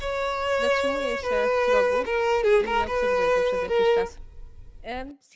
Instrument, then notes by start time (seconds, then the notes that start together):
violin
0.00 C#5
1.22 B4
2.05 A#4
2.43 G#4
2.66 A#4
2.87 B4
3.67 A#4